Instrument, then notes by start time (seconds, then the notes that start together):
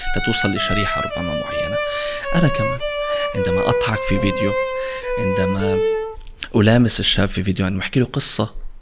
violin
0.00 F#5
0.55 E5
1.09 D5
2.22 C#5
2.80 D5
3.34 B4
3.91 C5
5.02 B4
5.59 A4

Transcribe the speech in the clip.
لتوصل لشريحة ربما معينة. أنا كمان عندما أضحك في فيديو عندما ألامس الشاب في فيديو عندما أحكي له قصة